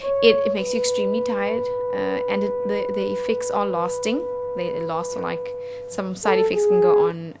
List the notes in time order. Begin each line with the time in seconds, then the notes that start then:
0.00 C#5
0.57 B4
6.23 A4
6.52 G#4